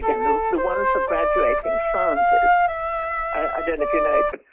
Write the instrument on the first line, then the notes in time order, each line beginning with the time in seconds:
flute
0.02 A4
0.56 C5
1.07 D5
1.62 E5
2.15 F5
2.67 E5
3.78 D5